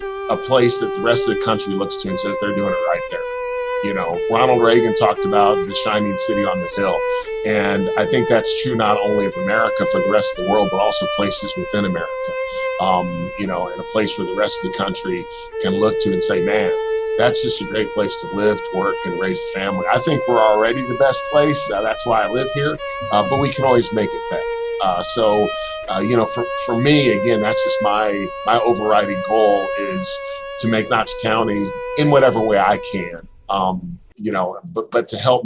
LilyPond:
\new Staff \with { instrumentName = "violin" } { \time 4/4 \tempo 4 = 58 g'2 c''4 b'4 | a'4 g'8 c''4 b'8 a'4~ | a'8 b'8 c''4 d''4 c''4~ | c''4 ais'2 a'4~ |
a'4 ais'2 c''4 | cis''4 dis''4 cis''8. c''16 ais'4 | dis''4 cis''4 c''4 cis''4~ | cis''2 b'2 | }